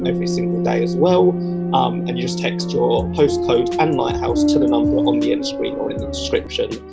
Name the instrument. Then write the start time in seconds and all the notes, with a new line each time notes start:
tuba
0.00 F3
3.26 F4
4.31 D4
5.37 C#4